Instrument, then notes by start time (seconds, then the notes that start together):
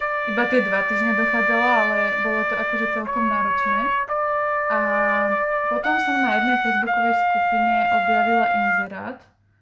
trumpet
0.00 D5
3.05 C#5
4.08 D5
5.82 F#5
6.86 F5